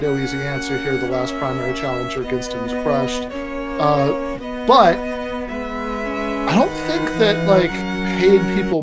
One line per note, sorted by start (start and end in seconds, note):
0.00 2.22 A#3
0.00 2.18 C#4
0.00 5.47 F#4
0.00 1.10 F#5
1.10 2.20 E5
2.21 3.31 B3
2.21 3.32 B3
2.21 3.29 D#5
3.29 4.38 A#3
3.29 4.41 C#4
3.29 4.38 C#5
4.38 5.47 B3
4.38 6.04 B3
4.38 5.47 D#5
5.47 6.58 G#3
5.47 7.65 B4
5.47 6.56 E5
6.04 6.57 C#4
6.56 7.13 D#3
6.56 7.66 D#4
6.56 8.73 F#5
7.13 7.68 E3
7.67 8.73 F#3
7.67 8.73 C#4
7.67 8.73 A#4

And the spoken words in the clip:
no easy answer here. The last primary challenger against him was crushed, uh, but I don't think that like paid people